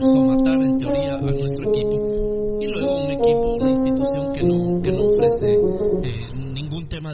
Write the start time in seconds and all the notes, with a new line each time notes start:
0.00 C4
0.85 C#4
1.20 C#3
1.63 G#3
2.80 C#4
3.19 A#3
3.60 C4
3.99 C#4
4.41 F3
4.84 F#3
4.97 G#3
5.19 A#3
5.41 G#3
5.62 F#3
5.79 G#3
5.91 F#3